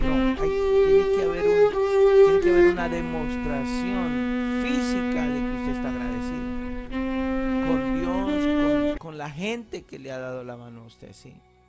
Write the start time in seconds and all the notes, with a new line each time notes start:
0.01 C4
0.36 G4
1.37 G#4
1.73 G4
2.41 F4
2.76 B3
6.90 C4
8.26 D4